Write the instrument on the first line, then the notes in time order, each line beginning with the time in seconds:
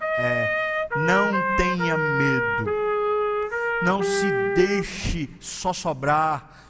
trumpet
0.00 D#5
0.90 A#4
1.32 C5
1.79 A#4
2.66 G#4
3.50 A#4
3.99 G4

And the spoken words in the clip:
é não tenha medo. Não se deixe só sobrar,